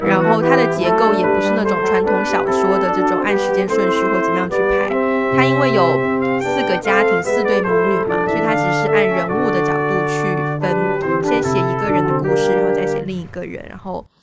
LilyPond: <<
  \new Staff \with { instrumentName = "trumpet" } { \time 4/4 \tempo 4 = 147 e'8 fis'8 g'4 a'4 b'4 | c''4 b'4 a'2 | g'4 c''2 d''4 | e''2.~ e''16 f''8 g''16~ |
g''8. f''4 e''8 d''8 c''4 d''16~ | d''16 e''8 f''4 e''4 d''4~ d''16~ | d''2 b'4 c''8 b'8 | a'2 g'2 | }
  \new Staff \with { instrumentName = "horn" } { \time 4/4 b4 e'4. d'4. | a'4. g'4. fis'4 | g'4 e'2 g'4~ | g'1~ |
g'8. a'4 b'4 a'4~ a'16~ | a'1~ | a'2 g'2~ | g'4 fis'4 d'2 | }
  \new Staff \with { instrumentName = "trombone" } { \time 4/4 g8 a8 b4 a4. g8~ | g8 fis8 d'4 e'4 d'8. c'16 | b4 c'2 b4 | c'2.~ c'8. d'16~ |
d'8. c'4 b4 e'4 d'16~ | d'2~ d'16 cis'8 fis'4~ fis'16~ | fis'2 d'4 c'8 d'8 | e'4 d'8 c'8 ais2 | }
  \new Staff \with { instrumentName = "tuba" } { \time 4/4 e2 fis4 g4 | a4 b4 c'4 d'4 | g4 a2 g4 | c'4 c4.~ c16 c'4 b16~ |
b8. a4 gis4 a8 g8 f16~ | f16 e8 d4 a4 d4~ d16~ | d2 g8 fis8 e8 d8 | c4 d4 g2 | }
>>